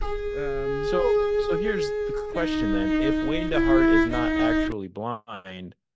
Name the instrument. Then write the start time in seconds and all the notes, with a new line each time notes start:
viola
0.01 G#4
2.34 D#4
3.53 E4
4.10 D#4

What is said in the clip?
Um So so here's the question then. If Wayne DeHart is not actually blind,